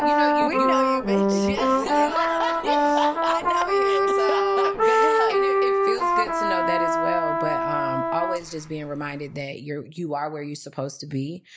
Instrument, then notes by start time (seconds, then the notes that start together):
trombone
0.00 D4
0.50 C4
1.03 G3
1.59 C4
1.88 D4
2.10 E4
2.65 D4
3.15 E4
3.44 F4
3.67 G4
4.78 A4
5.31 G4
5.99 F4
6.27 E4